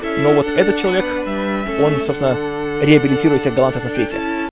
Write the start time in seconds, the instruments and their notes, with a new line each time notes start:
0.00 cello C#4, viola E4, violin A4 E5
0.41 cello D4, viola D4, violin F#5
0.84 cello B3, violin B4
1.25 cello G3, violin E5
1.64 cello A3, viola C#4, violin A4
2.06 cello D3, viola D4, violin F#5
3.70 cello D4
3.93 violin G5
4.10 cello C#4, viola E4, violin A5